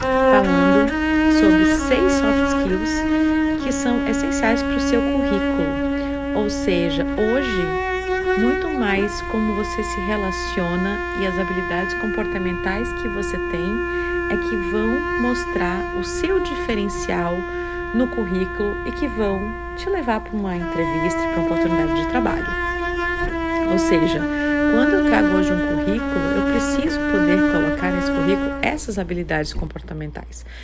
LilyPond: \new Staff \with { instrumentName = "cello" } { \time 4/4 \tempo 4 = 67 c'8 cis'8 dis'4 cis'4 dis'4 | cis'1 | fis'2 f'2~ | f'1~ |
f'1~ | f'2. e'4~ | e'4 f'4 e'4 d'4~ | d'4 cis'4 d'4 cis'4 | }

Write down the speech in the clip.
falando sobre seis soft skills que são essenciais para o seu currículo. Ou seja, hoje muito mais como você se relaciona e as habilidades comportamentais que você tem é que vão mostrar o seu diferencial no currículo e que vão te levar para uma entrevista e para uma oportunidade de trabalho. Ou seja, quando eu trago hoje um currículo, eu preciso poder colocar nesse currículo essas habilidades comportamentais.